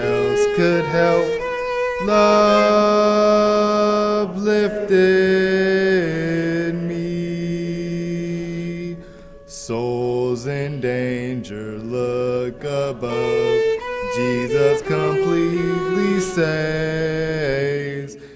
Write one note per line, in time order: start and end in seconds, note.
0.00 0.69 G#4
0.71 1.39 A#4
1.39 2.08 B4
2.08 2.43 A#4
2.46 2.77 C5
2.77 13.09 C#5
13.09 13.78 A4
13.80 14.47 B4
14.47 14.82 A4
14.84 15.53 G4
15.54 16.58 F#4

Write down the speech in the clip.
Jesus completely saves.